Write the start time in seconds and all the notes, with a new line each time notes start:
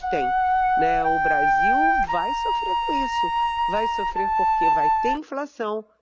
0.00 F#5
1.03 G5
2.06 A#5
4.13 A5